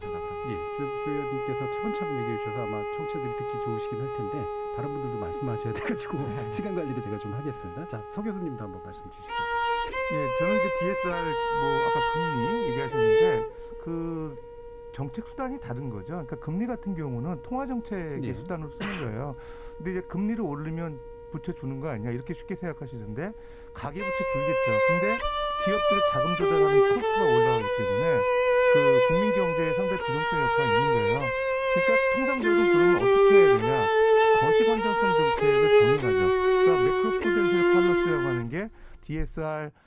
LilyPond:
\new Staff \with { instrumentName = "violin" } { \time 4/4 \tempo 4 = 50 gis'1~ | gis'2.~ gis'8. ais'16~ | ais'16 c''4 ais'4. a'8 ais'8.~ | ais'1~ |
ais'1 | c''4 d''4 g'8 a'8 b'4~ | b'4 ais'4 c''4 f'8 g'8 | a'4 ais'8 gis'8 fis'4 f'4 | }